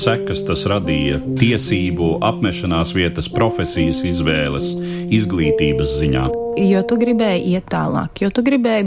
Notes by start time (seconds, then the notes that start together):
0.00 G3
0.84 C4
1.24 C3
1.65 F3
3.33 F4
3.74 C4
4.57 F3
5.41 A3
6.25 A#3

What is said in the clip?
sekas tas radīja tiesību, apmešanās vietas, profesijas izvēles, izglītības ziņā. Jo tu gribēji iet tālāk, jo tu gribēji